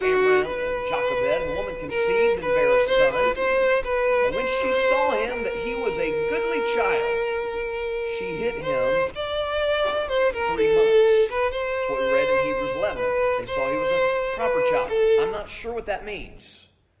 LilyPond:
\new Staff \with { instrumentName = "violin" } { \time 4/4 \tempo 4 = 125 fis'4 b'2. | ais'4 b'4 c''8 b'8 c''4 | b'4 c''2 ais'4~ | ais'1~ |
ais'2 c''4 d''4~ | d''4 c''8 ais'8 a'4. b'8 | c''2. b'4 | c''2 b'4 a'4 | }